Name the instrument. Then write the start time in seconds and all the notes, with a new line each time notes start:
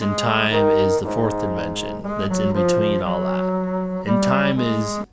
bassoon
0.00 G#3
0.50 D#3
1.03 G#2
2.03 G#3
2.29 F#3
2.53 F3
3.04 F#3
4.05 G3
4.55 G#3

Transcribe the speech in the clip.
and time is the fourth dimension that's in between all that. And time is